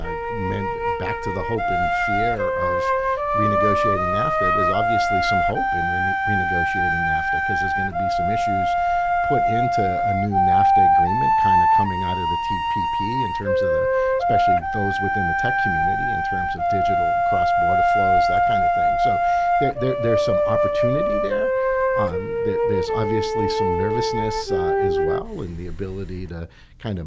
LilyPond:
\new Staff \with { instrumentName = "flute" } { \time 4/4 \tempo 4 = 76 ais'2 f''4 c''4 | d''4 dis''4 f''4 g''4~ | g''2 f''2~ | f''4 g''4 a''4 ais''4~ |
ais''4 c''4 f''8 g''4.~ | g''4 f''2.~ | f''4 d''2 c''4 | ais'4 a'2 g'4 | }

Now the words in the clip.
Our, back to the hope and fear of renegotiating NAFTA, there's obviously some hope in rene- renegotiating NAFTA because there's going to be some issues put into a new NAFTA agreement, kind of coming out of the TPP in terms of the, especially those within the tech community, in terms of digital cross-border flows, that kind of thing. So there, there there's some opportunity there. Um, there, there's obviously some nervousness uh, as well in the ability to kind of